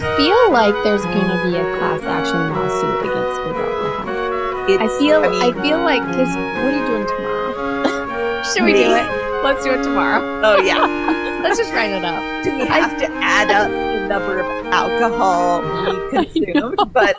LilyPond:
<<
  \new Staff \with { instrumentName = "oboe" } { \time 4/4 \tempo 4 = 119 fis''4 f''8 fis''8 gis''4 cis''4 | fis''4 e''4 dis''4 e''4 | fis''8 e''8 dis''4 e''4 fis''4 | gis''2 dis''4 f''4 |
g''4 gis''4. fis''8 f''4~ | f''4 gis''2 g''4~ | g''2 gis''4 g''4 | f''8 g''16 gis''16 g''4 f''8 dis''4. | }
  \new Staff \with { instrumentName = "flute" } { \time 4/4 dis''8 cis''8 b'4~ b'16 cis''16 b'8 ais'8 b'8 | cis''4 ais'4 b'2 | cis''4 b'2 ais'4 | gis'8 ais'8 c''2 cis''4~ |
cis''4 dis''4 c''4 cis''4~ | cis''4 ais'2.~ | ais'2 c''4 g'4 | c''4 ais'2. | }
  \new Staff \with { instrumentName = "clarinet" } { \time 4/4 ais'4 gis'2 fis'4 | cis'4 fis'2 gis'4 | fis'2 gis'4 cis'4~ | cis'4 dis'4 gis'2 |
ais'4 dis'4 gis'2~ | gis'4 f'2 dis'4~ | dis'1~ | dis'2 d'4 g'4 | }
  \new Staff \with { instrumentName = "double bass" } { \time 4/4 dis'4 gis4 f4 fis8 gis8 | ais4 fis4 b4 ais8 gis8 | ais4 b4 gis4 fis4 | f8 fis8 gis2 cis'4 |
ais4 c'4 gis4 cis'4~ | cis'4 d'2 dis'4~ | dis'4 d'4 c'4 ais4 | gis4 ais2 dis4 | }
>>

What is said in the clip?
feel like there's going to be a class action lawsuit against big alcohol. It's, I feel, I, mean, I feel like, cause what are you doing tomorrow? Should we me? do it? Let's do it tomorrow. Oh yeah. Let's just write it up. Do we have to add up the number of alcohol we consumed? But